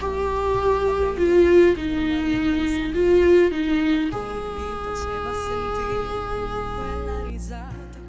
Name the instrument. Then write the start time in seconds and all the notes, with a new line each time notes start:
viola
0.00 G4
1.17 F4
1.76 D#4
2.94 F4
3.51 D#4
4.11 G#4